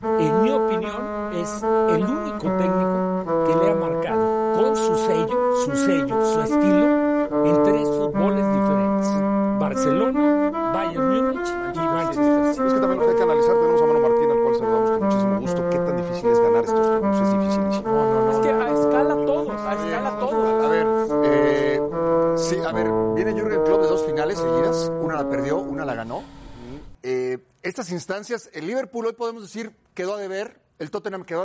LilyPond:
\new Staff \with { instrumentName = "bassoon" } { \time 4/4 \tempo 4 = 74 a4 gis4 a8 gis8 fis4 | e4 a4. b8 cis'8 a8 | d'4 d4 g2 | c'8 d'8 e'8 c'8 f'8 e'8 d'8 c'8 |
ais2 a8 g8 f4 | ais8 a8 g4 a4 d4 | gis4 a4 d4 e4 | a,4 dis4 e4 cis4 | }